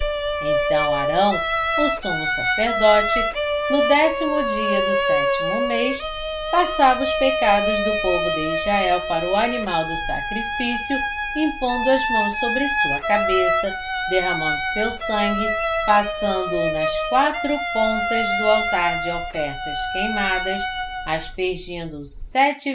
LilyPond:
\new Staff \with { instrumentName = "violin" } { \time 4/4 \tempo 4 = 90 d''2 e''4 fis''4 | e''4 d''4 cis''2~ | cis''4 dis''2.~ | dis''2~ dis''8 gis''4.~ |
gis''4. a''4 gis''4 e''8~ | e''8 fis''2 e''4. | dis''2 f''2~ | f''4 fis''2. | }